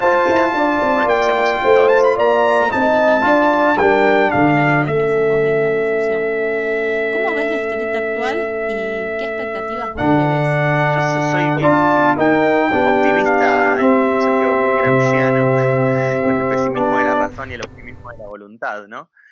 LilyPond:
<<
  \new Staff \with { instrumentName = "trumpet" } { \time 4/4 \tempo 4 = 111 a''2 g''4. a''16 b''16 | ais''4 a''2 g''4 | f''4 e''2.~ | e''1~ |
e''2~ e''8 fis''4.~ | fis''4. a''4 g''4.~ | g''8 f''4 e''2~ e''8~ | e''2. d''4 | }
  \new Staff \with { instrumentName = "horn" } { \time 4/4 c''4 d''2 c''4 | d''4 dis''4 d''4 ais'4 | a'1~ | a'1~ |
a'1~ | a'4. d''4 ais'4 g'8~ | g'1~ | g'1 | }
  \new Staff \with { instrumentName = "trombone" } { \time 4/4 f'1~ | f'4 dis'4 f'4 d'4~ | d'4 cis'2.~ | cis'1~ |
cis'2~ cis'8 d'4.~ | d'4. f'4 dis'4 d'8~ | d'4. c'2~ c'8~ | c'2. d'4 | }
  \new Staff \with { instrumentName = "tuba" } { \time 4/4 f'8 e'8 d'8 c'8 ais4 a4 | ais4 c'4 d'4 g4 | d4 a2.~ | a1~ |
a2~ a8 d4.~ | d4. d'4 dis'4 b8~ | b4. c'2 c8~ | c2 c'4 b4 | }
>>